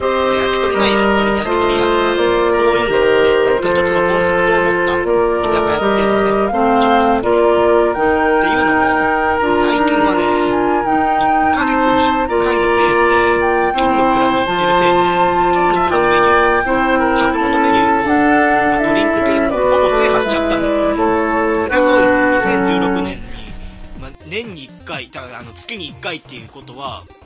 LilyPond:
<<
  \new Staff \with { instrumentName = "flute" } { \time 4/4 \tempo 4 = 83 dis''2. d''4 | c''2. d''4 | dis''4 f''4 d''4 g''4~ | g''4 ais''4. gis''8 g''4 |
a''4 ais''4. g''4. | a''2 g''2 | a''4 fis''4 e''4 d''4 | e''8 d''8 cis''4 b'4 a'4 | }
  \new Staff \with { instrumentName = "oboe" } { \time 4/4 c''4 ais'4 c''4. ais'8~ | ais'4 a'2 ais'4~ | ais'4 c''4 ais'2~ | ais'1 |
c''4 d''2 c''4~ | c''4. d''16 e''16 d''4 c''8 ais'8 | a'2. b'4~ | b'4 a'4 fis'2 | }
  \new Staff \with { instrumentName = "clarinet" } { \time 4/4 g'2 f'2 | g'4 f'2. | g'4 c'4 f'4 dis'4~ | dis'4 f'8 dis'8 f'4 dis'4~ |
dis'4 f'2 e'4 | f'2. e'4~ | e'4 d'4 e'4 fis'4 | e'2 d'4 cis'4 | }
  \new Staff \with { instrumentName = "bassoon" } { \time 4/4 c'4 g4 a4 ais4 | dis4 f2 ais8 a8 | g4 a4 ais4 dis4 | dis'4 d'2 dis'4 |
c'4 ais2 c'4 | f2 ais4 c'4 | cis'4 d'4. cis'8 b8 a8 | gis4 a4 b4 fis4 | }
>>